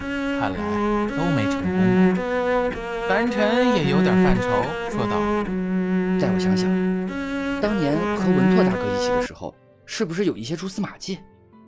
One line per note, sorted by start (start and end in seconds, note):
0.00 0.54 C#4
0.56 1.09 G#3
1.09 1.63 C#4
1.63 2.16 F#3
2.16 2.70 B3
2.73 3.27 A#3
3.27 3.82 B3
3.82 4.36 F#3
4.36 4.63 B3
4.64 4.91 A#3
4.91 5.45 G#3
5.46 7.08 F#3
7.08 7.62 C#4
7.66 7.92 A#3
7.92 8.18 G#3
8.18 8.71 F#3
8.71 9.26 B3